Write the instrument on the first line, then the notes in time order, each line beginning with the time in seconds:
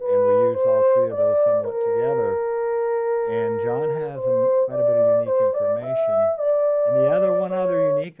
horn
0.00 B4
0.54 C5
1.10 D5
1.64 A#4
4.14 C5
4.70 D5
5.26 C5
5.53 D5
5.82 E5
6.38 D5
7.48 C#5